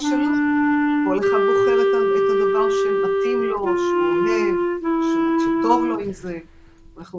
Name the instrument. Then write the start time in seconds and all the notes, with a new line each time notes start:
clarinet
0.00 D4
1.19 G4
3.63 F4
4.81 E4